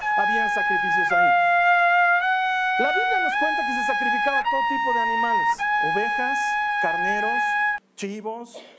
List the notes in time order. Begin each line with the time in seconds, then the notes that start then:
0.00 G#5
1.10 F5
2.20 F#5
3.31 G#5
4.44 A#5
5.58 G#5